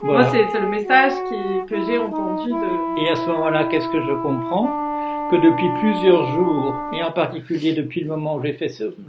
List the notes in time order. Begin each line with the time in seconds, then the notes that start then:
0.00 G#4
0.81 F#4
1.67 E4
2.08 D#4
2.47 E4
4.56 D4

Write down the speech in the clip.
Moi, c'est le message que j'ai entendu de. Et à ce moment-là, qu'est-ce que je comprends? Que depuis plusieurs jours, et en particulier depuis le moment où j'ai fait